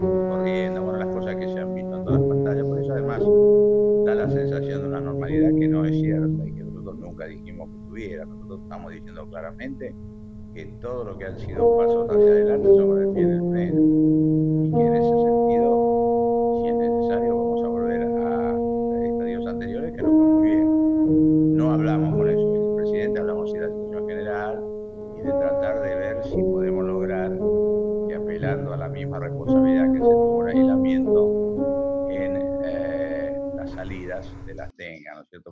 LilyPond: \new Staff \with { instrumentName = "tuba" } { \time 4/4 \tempo 4 = 57 fis2 cis4 gis4 | cis4 dis4 gis2~ | gis2. ais8 gis8 | g8 f8 dis4 ais2~ |
ais2. dis'4 | dis4 gis2. | cis'4 fis4 gis4 cis4 | c'8 ais8 c'8 gis8 cis'2 | }